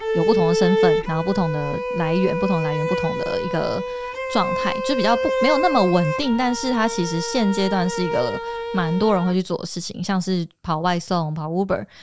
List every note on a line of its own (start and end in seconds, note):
0.00 1.03 A4
1.04 4.14 B4
4.14 6.21 C5
6.22 9.32 A#4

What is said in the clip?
有不同的身份，然后不同的来源，不同来源，不同的一个状态，就比较不没有那么稳定。但是它其实现阶段是一个蛮多人会去做的事情，像是跑外送、跑 Uber，